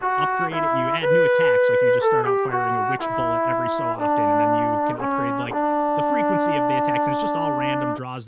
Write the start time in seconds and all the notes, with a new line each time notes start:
0.01 F#4
0.52 E4
1.02 B4
2.01 A4
2.25 G4
2.51 F#4
3.00 E4
3.98 D4
5.00 C#4
5.52 D4